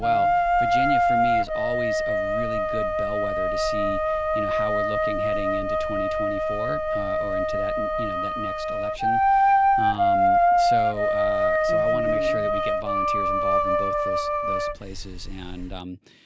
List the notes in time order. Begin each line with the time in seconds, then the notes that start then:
0.00 F5
1.46 D#5
8.98 G5
9.96 F5
10.92 D#5
12.83 D5